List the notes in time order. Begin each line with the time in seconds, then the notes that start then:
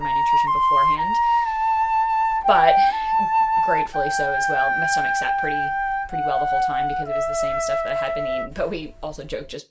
0.00 A#5
0.46 C6
0.96 A#5
1.44 A5
2.43 G5
2.91 A5
3.92 G5
6.08 F#5
7.04 E5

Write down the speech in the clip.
my nutrition beforehand. But gratefully so as well. My stomach sat pretty pretty well the whole time because it was the same stuff that I had been eating. But we also joked just